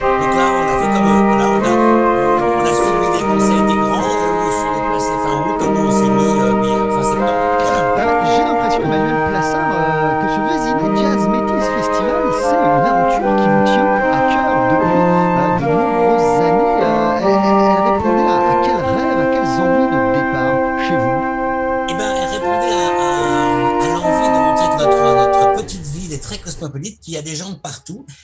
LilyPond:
<<
  \new Staff \with { instrumentName = "flute" } { \time 4/4 \tempo 4 = 75 dis''2. d''4 | dis''4 c''2 dis''4~ | dis''4 f''2 g''4~ | g''4. dis''2 f''8~ |
f''8 g''2 a''4 f''8~ | f''4. ais''4 a''4 g''8~ | g''1 | a''4 ais''4 a''4 g''4 | }
  \new Staff \with { instrumentName = "flute" } { \time 4/4 c''4 ais'4 c''4 ais'4~ | ais'4 gis'2 ais'4~ | ais'4 c''4 ais'2~ | ais'2~ ais'8 c''8 b'8 c''8~ |
c''8 b'4 c''2 ais'8~ | ais'4 c''8 d''4 c''4.~ | c''1~ | c''4 ais'4 dis''4 d''4 | }
  \new Staff \with { instrumentName = "saxophone" } { \time 4/4 g'2 f'2 | dis'1~ | dis'2 d'4 dis'4~ | dis'2.~ dis'8 d'8 |
c'8 d'4 dis'2 d'8~ | d'4. g'4 f'4 e'8~ | e'1 | f'2 dis'4 g'4 | }
  \new Staff \with { instrumentName = "double bass" } { \time 4/4 c'4 g4 a4 ais8 gis8 | g4 gis2 g4~ | g4 gis4 ais4 dis4~ | dis4. g4 gis4.~ |
gis8 g4 c'4 f4 ais8~ | ais4 a8 g4 a8 ais8 c'8~ | c'1 | f'8 dis'8 d'4 c'4 ais4 | }
>>